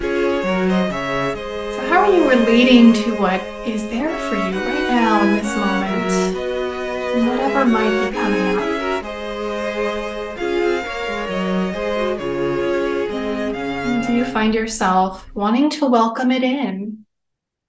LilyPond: <<
  \new Staff \with { instrumentName = "violin" } { \time 4/4 \tempo 4 = 133 cis''4. dis''8 e''4 dis''4~ | dis''1~ | dis''4 e''4 fis''4 gis''4 | fis''4 e''4 dis''2~ |
dis''8 e''8 fis''4 gis''4 e''4 | dis''2. f''4~ | f''4 dis''2 cis''4~ | cis''4 dis''4 f''2 | }
  \new Staff \with { instrumentName = "violin" } { \time 4/4 gis'4 ais'8 c''8 cis''4 c''4~ | c''1~ | c''4 cis''4 b'2 | cis''4 ais'4 b'2~ |
b'4 cis''4 gis'4. ais'8 | c''2. gis'4 | cis''2 c''4 gis'4~ | gis'1 | }
  \new Staff \with { instrumentName = "viola" } { \time 4/4 f'4 fis'4 gis'2~ | gis'1~ | gis'2 fis'4 e'4 | cis'4 fis'2. |
gis'4 fis'4 dis'4 e'8 fis'8 | gis'2. f'4 | ais'2 gis'8 fis'8 f'4~ | f'4 c'4 cis'4 c'4 | }
  \new Staff \with { instrumentName = "cello" } { \time 4/4 cis'4 fis4 cis4 gis4~ | gis1~ | gis4 cis'4 dis'4 e'4 | ais4 fis4 b2 |
ais8 gis8 ais4 c'4 cis'4 | gis2. cis'8 c'8 | ais8 gis8 fis4 gis4 cis4 | cis'4 gis4 cis2 | }
>>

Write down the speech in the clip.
So, how are you relating to what is there for you right now in this moment, whatever might be coming up? Do you find yourself wanting to welcome it in?